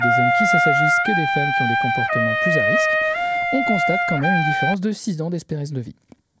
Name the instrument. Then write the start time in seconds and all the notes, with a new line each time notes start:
trumpet
0.00 F5
1.04 G5
2.09 D#5
3.13 F5
4.22 G5